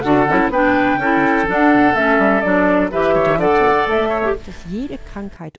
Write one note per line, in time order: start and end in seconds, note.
0.00 0.27 D4
0.00 0.27 F#4
0.00 0.51 A4
0.00 0.48 F#5
0.27 0.49 C#4
0.27 0.51 E4
0.49 0.97 B3
0.49 1.01 D4
0.49 0.99 B4
0.49 1.48 G5
0.97 1.45 C#4
0.97 1.46 E4
0.97 2.91 A4
1.46 1.94 D4
1.46 1.95 F#5
1.94 2.18 A3
1.94 2.43 C#4
1.94 2.40 E5
2.18 2.42 G3
2.40 2.92 F#3
2.40 2.91 D4
2.40 2.88 D5
2.91 3.36 E3
2.91 3.39 G4
2.91 3.14 B4
2.91 3.39 E5
3.14 3.38 C#5
3.36 3.84 D3
3.36 4.23 A4
3.36 4.08 D5
3.36 3.87 F#5
3.86 4.34 A3
3.86 4.36 E5
4.08 4.32 C#5
4.24 4.36 G4